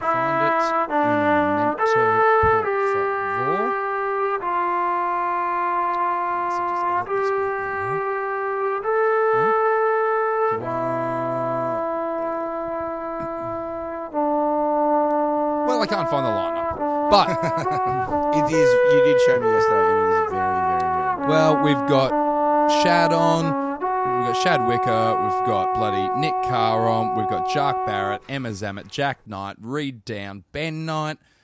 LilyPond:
\new Staff \with { instrumentName = "trombone" } { \time 4/4 \tempo 4 = 68 e'4 d'4 a'4 g'4~ | g'4 f'2. | g'2 a'2 | e'1 |
d'2 e'4 d'8 e'8 | fis'8 d'8 b'4 a'4 fis'4 | cis'4 d'4. cis'8 fis'4~ | fis'1 | }